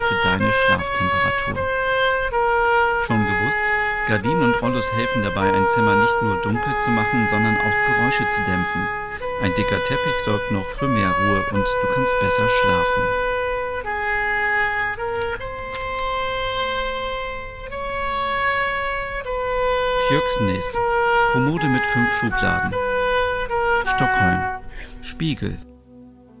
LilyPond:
\new Staff \with { instrumentName = "oboe" } { \time 4/4 \tempo 4 = 78 ais'8 c''8 cis''4 c''4 ais'4 | gis'4. ais'8 c''4 ais'4~ | ais'8 gis'2.~ gis'8 | b'2 cis''4 b'4~ |
b'2 gis'4. ais'8 | c''2. cis''4~ | cis''4 b'2 ais'4 | gis'4 fis'8 b'4 ais'8 fis'4 | }